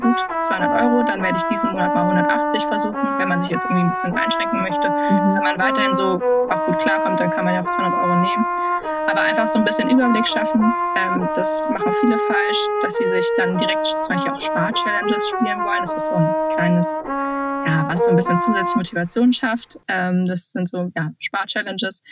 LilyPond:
\new Staff \with { instrumentName = "trombone" } { \time 4/4 \tempo 4 = 102 fis'8 e'8 d'4 e'4 d'4~ | d'4 cis'4 fis'4 e'4 | d'4. c'4 b8 dis'4~ | dis'4 f'2 dis'4~ |
dis'4 f'8 dis'8 f'4 dis'4 | gis'2 ais'4 dis'4 | cis'8 dis'8 f'8 gis'8 fis'8 f'8 dis'4~ | dis'4 cis'4. ais8 f'4 | }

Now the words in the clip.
Gut, 200 Euro. Dann werde ich diesen Monat mal 180 versuchen, wenn man sich jetzt irgendwie ein bisschen einschränken möchte. Mhm. Wenn man weiterhin so auch gut klarkommt, dann kann man ja auch 200 Euro nehmen. Aber einfach so ein bisschen Überblick schaffen. Ähm, das machen viele falsch, dass sie sich dann direkt zum Beispiel auch Spar-Challenges spielen wollen. Das ist so ein kleines ja, was so ein bisschen zusätzliche Motivation schafft. Ähm, das sind so ja, Spar-Challenges.